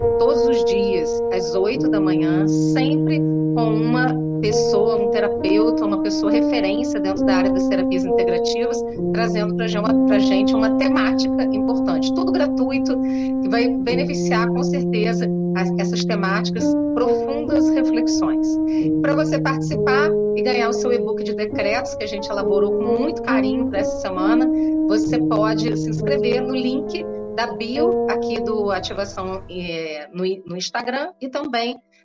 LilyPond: \new Staff \with { instrumentName = "tuba" } { \time 4/4 \tempo 4 = 67 ais2 dis2~ | dis4 ais4 dis'4 d'4 | c'4 ais4 f4 c'4~ | c'2.~ c'8 f8~ |
f2~ f8 d'8 ais8 dis'8~ | dis'4 dis4 gis2 | cis'4 gis8 ais8 c'8 cis'8 dis'4 | dis4 gis2 ais4 | }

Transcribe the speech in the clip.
todos os dias, às 8 da manhã, sempre com uma pessoa, um terapeuta, uma pessoa referência dentro da área das terapias integrativas, trazendo para a gente uma temática importante. Tudo gratuito, que vai beneficiar com certeza essas temáticas, profundas reflexões. Para você participar e ganhar o seu e-book de decretos, que a gente elaborou com muito carinho para essa semana, você pode se inscrever no link da bio aqui do Ativação é, no, no Instagram e também